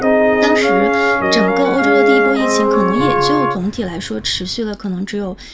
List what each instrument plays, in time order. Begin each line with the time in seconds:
0.00 tuba C4, trombone D#4, horn G#4, trumpet D#5
0.60 trombone C#4, tuba C#4, trumpet F5
1.19 tuba F#3, horn A#4, trumpet D#5
1.48 trumpet F5
1.64 trumpet F#5
1.77 tuba G#3, horn G#4, trumpet F5
2.35 trombone C4, trumpet D#5
2.71 trumpet C#5
2.98 tuba C#3, trombone F4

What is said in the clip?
当时整个欧洲的第一波疫情可能也就总体来说持续了可能只有